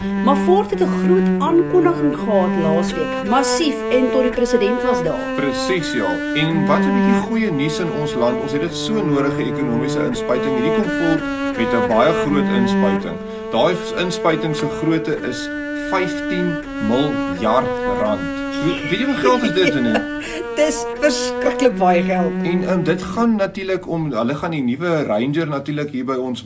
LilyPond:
\new Staff \with { instrumentName = "cello" } { \time 4/4 \tempo 4 = 83 g4 fis4 d4 g4 | c'8 b8 a4 b4 c'4 | d'4 g4 a2 | d2 a4 d'8 cis'8 |
b8 a8 g4 a2~ | a4 d'2 cis'4 | b4 cis'4 d'2 | ais4 b4 fis2 | }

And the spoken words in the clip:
maar Ford het 'n groot aankondiging gehad laasweek, massief en tot die president was daar. Presies ja. En wat 'n bietjie goeie nuus in ons land. Ons het dit so nodige ekonomiese inspuiting. Hierdie kom Ford met 'n baie groot inspuiting. Daai inspuiting se grootte is 15 miljard rand. Hoe weet jy hoe geld is dit dan? Dis verskriklik baie geld. En um, dit gaan natuurlik om hulle gaan die nuwe Ranger natuurlik hier by ons